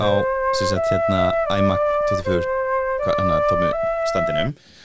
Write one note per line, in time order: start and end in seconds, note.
0.00 0.75 C5
0.75 1.46 E5
1.46 2.21 D5
2.24 2.98 C5
2.98 3.72 D5
3.72 4.47 E5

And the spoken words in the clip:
á sem sagt hérna iMac 24 hana, tómi standinum